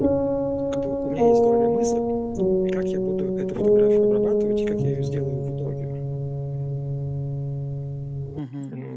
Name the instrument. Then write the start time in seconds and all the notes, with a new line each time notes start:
tuba
0.00 C#4
1.17 A#3
2.37 F#3
3.59 G#3
4.78 C#3